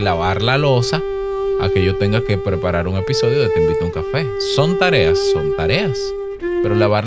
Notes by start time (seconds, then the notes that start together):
0.00 G4
2.96 A4
3.92 G4
6.41 F4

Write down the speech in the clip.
lavar la losa a que yo tenga que preparar un episodio de Te invito a un café. Son tareas, son tareas. Pero lavar